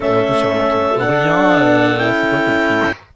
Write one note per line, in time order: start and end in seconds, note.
0.00 1.00 A3
0.00 0.97 C#4
0.00 2.93 A4
0.00 0.99 E5
0.98 1.96 D4
0.98 1.97 F#5
1.96 2.93 C#4
1.96 2.93 E4
1.96 2.93 G5